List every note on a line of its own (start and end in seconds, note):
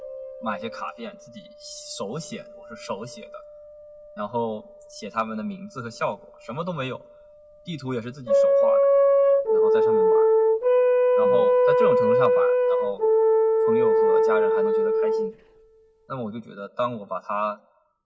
0.00 8.24 D5
8.26 9.44 C#5
9.45 10.61 A4
10.61 12.97 B4
12.98 15.34 A4